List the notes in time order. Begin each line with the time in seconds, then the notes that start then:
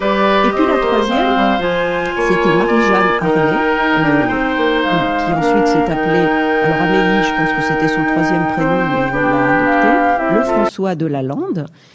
0.00 G3 G4 B4 D5
0.50 C4 C5 D#5
0.80 A#3
1.07 G#3 C4 F5
1.36 G3
1.58 F3 F4 G#5
2.15 A#3 C#5
2.67 D5
3.20 D#3 D#4 A#4 G5
3.77 D#4
4.01 D4
4.28 C4 C5
4.56 A#3
4.82 G#3 F5
5.35 A#3 D4 A#4
5.89 D#3 D#4 G5
8.04 D#4
8.56 C4 C5
9.11 B3 D4 G4
9.64 F5
10.16 C4 E4 E5
10.44 F4 A4